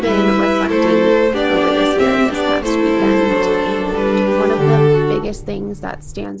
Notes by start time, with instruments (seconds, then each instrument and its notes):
0.00 double bass G3, viola E4, violin E5
0.07 violin B4
0.68 double bass A3, violin A4 C5
1.32 double bass B3, viola D4, violin G4 D5
1.96 viola C4, double bass C4, violin E5
2.30 double bass B3, viola D4, violin D5
2.62 double bass A3, viola E4, violin A4 C5
2.96 double bass G3
3.29 double bass F#3, viola D4
3.92 double bass G3, violin B4
4.25 violin G4
4.57 double bass D3, violin A4
4.93 violin F#4